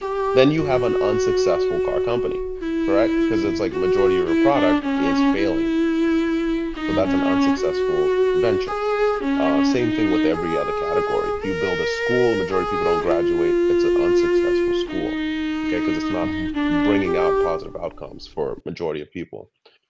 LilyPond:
\new Staff \with { instrumentName = "viola" } { \time 4/4 \tempo 4 = 109 g'4 fis'2.~ | fis'8. e'2 fis'4 e'16~ | e'16 d'8 cis'4 e'2~ e'16~ | e'16 dis'8 cis'4 fis'2 gis'16~ |
gis'8. cis'4 dis'4 gis'4~ gis'16~ | gis'8. ais'2 gis'4 f'16~ | f'2. dis'4~ | dis'2 d'4 g'4 | }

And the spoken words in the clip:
then you have an unsuccessful car company, correct? Because it's like majority of your product is failing. So that's an unsuccessful venture. Uh, same thing with every other category. If you build a school, majority of people don't graduate, it's an unsuccessful school. Okay, because it's not Mhm. bringing out positive outcomes for majority of people